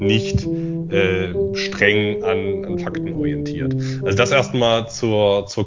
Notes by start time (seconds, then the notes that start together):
0.00 G3
0.42 E3
0.91 F3
1.32 G3
1.80 G#3
2.21 A3
2.43 G3
2.68 F3
2.91 E3
3.14 D3
3.58 C3
4.01 G3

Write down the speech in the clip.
nicht äh, streng an, an Fakten orientiert. Also das erstmal zur, zur